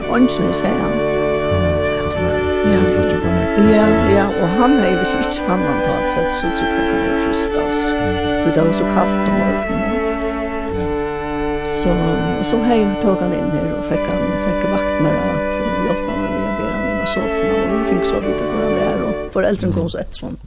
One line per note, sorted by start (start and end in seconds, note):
0.00 2.16 D3
0.00 2.15 A3
0.00 2.14 F#4
0.00 3.21 D5
2.14 3.22 D4
2.14 3.21 F#4
2.14 5.35 A4
3.21 4.29 C#4
3.21 4.28 E4
3.21 4.29 E5
4.29 5.36 C4
4.29 6.42 D4
4.29 5.35 F#5
5.35 6.43 B3
5.35 6.42 B4
5.35 7.50 G5
6.42 7.50 C#4
6.42 7.49 E4
6.42 8.56 A4
7.50 8.57 D4
7.50 9.65 D4
7.50 8.57 F#5
8.57 9.62 G3
8.57 9.65 B4
8.57 10.71 E5
9.62 10.69 A3
9.62 10.74 C#4
9.62 13.94 A4
10.71 13.92 D3
10.71 17.16 D4
10.71 13.93 F#5
13.92 17.13 G3
13.92 17.15 B4
13.92 16.06 D5
16.06 18.21 E5
17.13 18.20 A3
17.13 18.21 C#4
17.13 17.68 A4
17.68 18.22 G4
18.20 19.27 D3
18.20 19.29 A3
18.20 19.31 F#4
18.20 19.28 D5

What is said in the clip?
Och nej säger han. Nej, jag tror inte för nek. Ja, ja, och han har ju visst inte fann han tag, så så tycker jag att han är fryst alltså. Mm. Du det var så kallt om morgonen. Ja. Så och så hej tog han in här och fick han fick vakterna att hjälpa mig via beran in i soffan och vi fick så vita hur han var och föräldern kom så ett sånt.